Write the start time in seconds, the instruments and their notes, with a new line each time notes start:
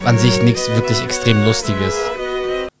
0.00 cello F#3, viola F#4, violin A#4 C#5
0.54 cello B3, violin B4 D#5
0.83 violin E5
1.07 violin C#5 F#5
1.37 cello A#3
1.60 cello G#3, viola G#4, violin B4 E5
1.88 cello A#3
2.14 cello B3, viola F#4, violin D#5
2.47 cello C4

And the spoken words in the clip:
an sich nichts wirklich extrem Lustiges.